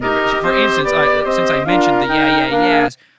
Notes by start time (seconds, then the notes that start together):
0.00 D#4 G4 A#4 D#5
0.42 C4 C5
0.83 B3 D5
1.24 C4 C5 D#5
1.65 D4 F4 A#4 F5
2.07 D#4 G5
2.48 A#3 D4 F5
2.69 G#4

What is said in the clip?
member. For instance, uh, since I mentioned the Yeah Yeah Yeahs,